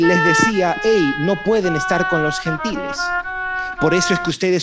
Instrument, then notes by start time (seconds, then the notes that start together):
oboe
0.01 A4
0.52 G#4
1.62 F#4
2.44 F4
2.57 D#4
2.73 C#4
2.96 F4
3.23 F#4
3.76 F4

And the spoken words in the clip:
les decía, hey, no pueden estar con los gentiles. Por eso es que ustedes